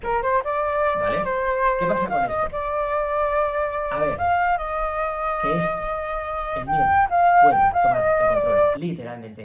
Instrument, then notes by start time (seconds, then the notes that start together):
flute
0.03 A#4
0.22 C5
0.44 D5
1.24 C5
2.09 F5
2.27 D#5
2.52 D5
4.18 F5
4.57 D#5
6.66 G5
7.10 F5
7.51 G5
7.72 F5
7.93 D#5
8.34 D5